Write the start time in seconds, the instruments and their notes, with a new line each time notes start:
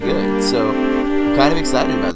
0.00 cello G3, viola A#3, violin D4 G4
0.54 cello A3, viola C4
1.05 cello A#3, viola D4
1.61 cello A3, viola C4